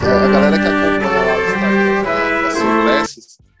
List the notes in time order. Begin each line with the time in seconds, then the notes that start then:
0.00 G3 B3 D4 G4
0.25 C4
0.49 D4 G4 D5
1.00 F#3 A4
1.27 C5
1.51 G3 G4
2.02 G#3 E4 B4 E5
2.55 A3 A4 C5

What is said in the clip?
A galera que acompanha lá o Instagram da, da Soul Glasses